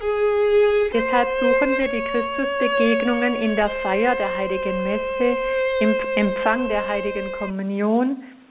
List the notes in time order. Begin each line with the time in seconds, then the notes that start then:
0.00 G#4
0.92 C5
1.82 C#5
3.66 C5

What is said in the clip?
Deshalb suchen wir die Christusbegegnungen in der Feier der heiligen Messe, im Empfang der heiligen Kommunion,